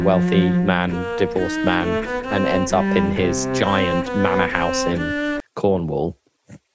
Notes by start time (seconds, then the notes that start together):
0.00 F3
0.91 A#3
1.38 D#4
1.81 A3
2.05 B3
2.24 C4
2.70 G3
3.19 C3
3.63 C4
4.05 B3
4.51 C4
4.96 D4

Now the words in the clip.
wealthy man, divorced man, and ends up in his giant manor house in Cornwall.